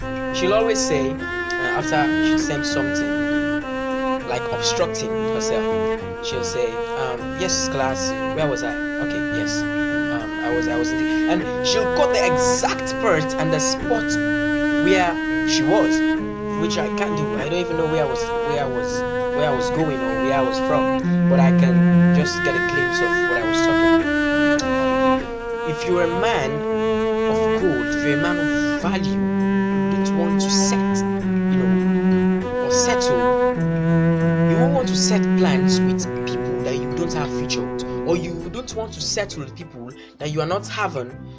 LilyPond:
\new Staff \with { instrumentName = "cello" } { \time 4/4 \tempo 4 = 50 c'4 f'8 dis'8 d'4 c'8 ais8 | a4 ais4 c'4 d'4~ | d'8 dis'4 b4 c'4 d'8~ | d'8 dis'4 gis4 ais4 b8~ |
b8 c'4 f4 f'4 e'8 | d'8 c'8 ais4 a4 d'4 | g2 fis4 b4 | e4 fis4 b,2 | }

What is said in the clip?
She'll always say, uh, after she'd send something, like obstructing herself, she'll say, um, "Yes, class, where was I? Okay, yes, um, I was, I was in the," and she'll quote the exact part and the spot where she was, which I can't do. I don't even know where I was, where I was where I was going or where I was from, but I can just get a glimpse of what I was talking. Um, if you're a man of gold, if you're a man of value, you wouldn't want to set, you know, or settle. You won't want to set plans with people that you don't have with, or you don't want to settle with people that you are not having,